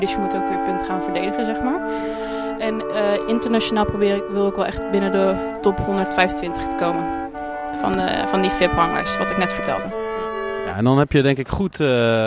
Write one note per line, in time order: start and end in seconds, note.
0.00 0.86 C#4
0.00 1.31 E4
0.00 8.13 A4
0.00 0.86 G5
0.86 1.73 D4
0.86 1.71 F#5
1.32 2.17 D4
1.72 2.59 A3
1.72 2.58 E5
2.17 2.60 C#4
2.59 4.74 D3
2.59 4.71 F#4
2.59 4.73 D5
4.71 5.61 A3
4.71 5.57 C#4
4.71 5.58 E5
5.58 6.42 D4
5.58 6.44 D4
5.58 6.44 F#5
6.42 7.30 C#4
6.42 7.27 E4
6.42 7.30 G5
7.30 9.01 D4
7.30 7.74 D4
7.30 8.16 F#5
7.74 8.15 C#4
8.13 8.58 B3
8.13 9.84 D5
8.13 8.58 G5
8.58 9.01 A3
8.58 9.01 F#5
9.01 9.87 G3
9.01 9.89 B4
9.01 10.73 E5
9.89 10.73 A3
9.89 10.31 A4
9.89 10.73 C#5
10.31 10.73 G4